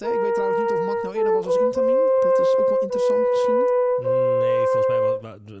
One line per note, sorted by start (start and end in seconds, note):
0.02 1.14 A#4
1.14 1.43 A4
1.46 1.74 B4
1.74 2.89 C5
2.89 4.03 B4
4.03 5.18 C5